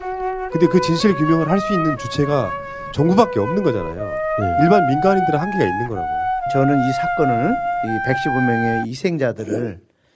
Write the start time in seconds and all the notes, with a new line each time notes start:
0.00 F#4
0.50 B4
0.99 C#5
1.47 D#5
1.96 C#5
2.96 B4
3.96 D#5
4.41 F5
4.89 F#5
5.38 G#5
5.93 F#5
6.41 F5
7.86 G5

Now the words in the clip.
근데 그 진실 규명을 할 수 있는 주체가 정부밖에 없는 거잖아요. 일반 민간인들은 한계가 있는 거라고요. 저는 이 사건을 이 115명의 희생자들을